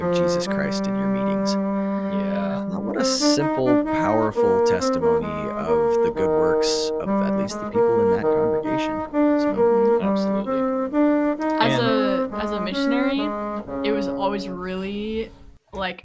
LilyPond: \new Staff \with { instrumentName = "bassoon" } { \time 4/4 \tempo 4 = 132 f4 g2.~ | g2~ g8 c'8 d'8 dis'8 | d'8 dis'4 ais4 c'8 ais8 gis8~ | gis8 ais4 dis2 g8~ |
g8 gis8 ais4 dis4 dis'4 | d'4 ais4 g4 c'4 | d'4 dis'4 c'4 gis4 | cis'4 gis4 cis2 | }